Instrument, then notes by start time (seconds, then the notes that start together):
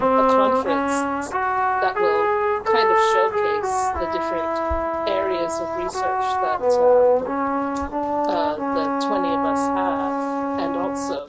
trombone
0.00 C4
0.64 C#4
1.31 F#4
1.95 G#4
2.65 A4
3.31 G#4
3.62 F#4
3.94 E4
5.93 F#4
6.59 B3
7.26 C#4
7.90 D4
8.56 C#4